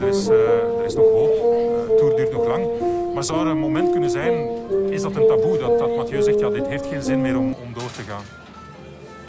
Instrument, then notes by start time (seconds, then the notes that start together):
tuba
0.00 G3
0.25 A3
0.45 A#3
0.95 A3
1.40 A#3
1.87 A3
2.35 A#3
2.80 F4
3.31 D#4
3.77 F4
4.22 A#3
4.68 G3
5.16 A3
5.64 A#3
6.12 G#3
6.57 C#4
7.05 C4